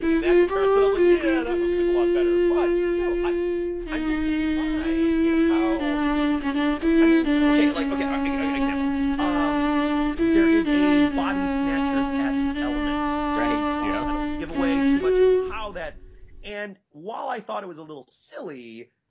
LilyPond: \new Staff \with { instrumentName = "viola" } { \time 4/4 \tempo 4 = 124 e'8 f'8 g'4 f'8 e'8 f'4~ | f'1 | dis'2 e'2 | d'4~ d'16 cis'16 d'8 e'4 d'4 |
cis'2. d'4~ | d'4 e'4 d'4 cis'4~ | cis'2 d'2~ | d'2 cis'4 fis'4 | }